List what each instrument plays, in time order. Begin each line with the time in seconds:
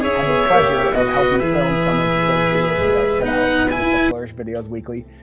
0.00 tuba C#4, cello G#4, violin C#5, oboe E5
0.25 tuba B3
0.47 tuba A#3, cello G4
0.94 tuba B3, cello F#4, violin B4, oboe D#5
1.38 tuba E3, cello G#4, oboe E5
2.77 tuba G#3
3.21 tuba B3, cello D#4, oboe F#5
3.70 cello E4, oboe G#5
3.79 tuba E4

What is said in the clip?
had the pleasure of helping film some of those videos you guys put out with the Flourish Videos Weekly.